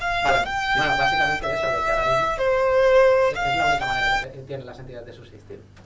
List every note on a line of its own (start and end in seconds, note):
0.00 0.45 F5
0.45 1.41 G5
1.42 2.38 E5
2.38 3.33 C5
3.35 3.80 F5
3.80 4.24 G5